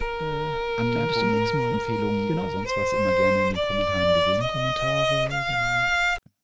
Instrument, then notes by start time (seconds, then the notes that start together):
violin
0.00 A#4
2.65 C5
3.55 D5
4.40 D#5
5.30 F5